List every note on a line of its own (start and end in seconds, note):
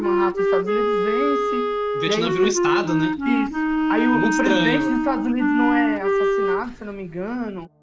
0.00 0.32 F4
0.34 0.63 G4
0.63 2.21 G#4
2.24 2.52 F#4
2.52 2.83 F4
2.83 3.14 D#4
3.17 3.48 C#4
3.50 5.35 D#4
5.35 5.99 D4
6.00 6.63 G4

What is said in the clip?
Manhattan, os Estados Unidos vence. O Vietnã aí, virou um estado, né? Isso. Aí o, Muito o presidente dos Estados Unidos não é assassinado, se eu não me engano.